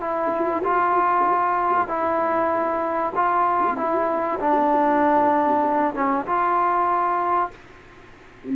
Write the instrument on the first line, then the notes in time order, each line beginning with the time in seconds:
trombone
0.00 E4
0.63 F4
1.88 E4
3.15 F4
3.77 E4
4.40 D4
5.94 C#4
6.26 F4